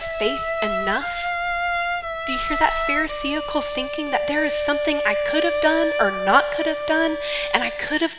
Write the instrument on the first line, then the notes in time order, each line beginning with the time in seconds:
violin
0.00 E5
1.00 F5
2.02 E5
3.08 D5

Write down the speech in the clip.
faith enough? Do you hear that Pharisaical thinking that there is something I could have done or not could have done, and I could have